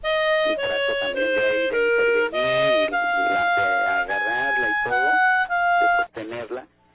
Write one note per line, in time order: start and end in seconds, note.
0.03 0.57 D#5
0.57 1.14 C#5
1.15 1.72 C5
1.72 2.29 A#4
2.32 2.90 D#5
2.91 4.06 F5
4.07 4.89 G#5
4.89 5.47 F#5
5.48 6.06 F5